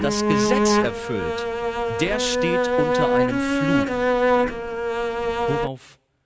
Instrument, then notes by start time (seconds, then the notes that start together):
cello
0.00 G#3
0.85 A#3
2.09 B3
3.29 C#4
3.87 B3
4.48 A#3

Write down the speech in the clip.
das Gesetz erfüllt, der steht unter einem Fluch. Worauf